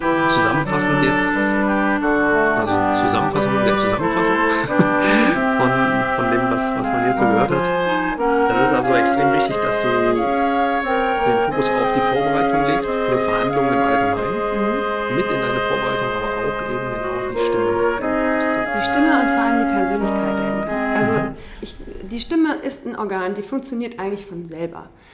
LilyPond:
<<
  \new Staff \with { instrumentName = "flute" } { \time 4/4 \tempo 4 = 90 b'4 d''4 b'4 a'4 | g'4 d''4 c''4 d''4 | e''2~ e''16 f''4 gis''8.~ | gis''16 fis''4 f''4 dis''4 f''8.~ |
f''16 g''4 gis''8 g''8 f''4 dis''8.~ | dis''16 f''4 dis''2~ dis''8.~ | dis''2 cis''4 dis''4 | f''2 dis''2 | }
  \new Staff \with { instrumentName = "oboe" } { \time 4/4 g'4 a'4. g'8 fis'4 | d'4 b'4 a'4 g'4~ | g'2~ g'16 gis'8 ais'8 c''8.~ | c''16 ais'4 gis'8 ais'8 c''4 cis''8.~ |
cis''4~ cis''16 dis''4. cis''8 c''8 dis''16~ | dis''16 cis''4 c''2~ c''8.~ | c''2~ c''8 ais'8 gis'4~ | gis'2 ais'4 gis'4 | }
  \new Staff \with { instrumentName = "clarinet" } { \time 4/4 e'4 d'2~ d'8 a8 | b4 g'4 e'4 d'4 | c'2.~ c'16 f'8 dis'16~ | dis'16 cis'8 dis'8 f'8 fis'8 gis'4.~ gis'16~ |
gis'16 ais'4 gis'2~ gis'8.~ | gis'1~ | gis'4. fis'8 f'4 dis'4 | cis'2. c'4 | }
  \new Staff \with { instrumentName = "bassoon" } { \time 4/4 e4 fis4 g4 d4 | g,4 g4 a4 b4 | c'2~ c'16 gis8 g8 f8.~ | f16 ais8 c'8 cis'4 gis4 cis'8.~ |
cis'16 c'8 ais8 c'4 cis'4 c'8.~ | c'16 cis'4 gis2~ gis8.~ | gis2 ais4 c'4 | cis'2 g4 gis4 | }
>>